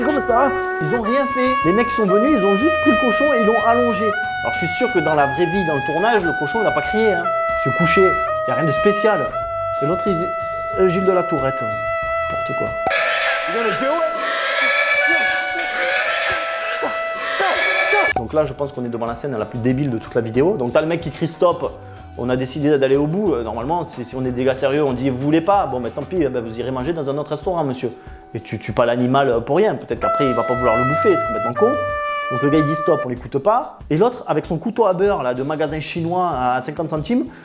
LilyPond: \new Staff \with { instrumentName = "trumpet" } { \time 4/4 \tempo 4 = 58 fis'4 cis''4 dis''2 | fis''4 gis''4 fis''4 e''4 | dis''4 e''2.~ | e''2~ e''8 fis''4 e''8~ |
e''4. fis''2~ fis''8~ | fis''1~ | fis''1~ | fis''4 e''4. d''4. | }